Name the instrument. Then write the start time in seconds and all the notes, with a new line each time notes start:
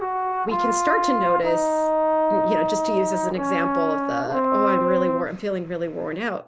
trombone
0.00 F#4
0.50 F4
1.43 D#4
3.34 C#4
4.32 C4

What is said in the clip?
we can start to notice, you know, just to use as an example of the, oh, I'm really worn, I'm feeling really worn out.